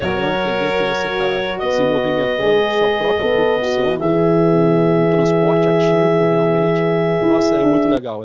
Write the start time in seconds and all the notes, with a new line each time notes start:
0.00 F#3 F#4 A#4 C#5
1.58 B3 B4 D#5
2.39 G#3 G#4
3.20 B3 A4
3.62 F#4
3.99 E3 G#4 E5
7.21 E4
7.61 D4